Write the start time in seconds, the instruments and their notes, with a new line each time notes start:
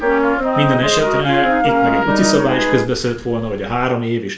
0.00 bassoon A#3, clarinet C#4, oboe G4, flute C#5
0.21 oboe F4
0.36 bassoon C4, clarinet C4, flute D#5
0.42 oboe D#4
0.80 bassoon G#3, clarinet G#4, oboe C5
1.01 clarinet F#4, oboe A#4
1.22 bassoon C#4, clarinet F4, oboe G#4, flute F5
1.42 bassoon C4, clarinet D#4
1.63 bassoon A#3, clarinet C#4, oboe A#4
1.84 bassoon G#3
2.04 bassoon G3, clarinet D#4, flute D#5
2.37 flute C#5
2.45 bassoon G#3, oboe G#4, flute B4